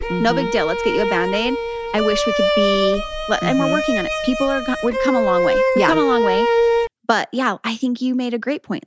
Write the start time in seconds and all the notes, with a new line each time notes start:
0.01 A#4
1.97 D5
2.94 D#5
4.92 C5
5.91 A#4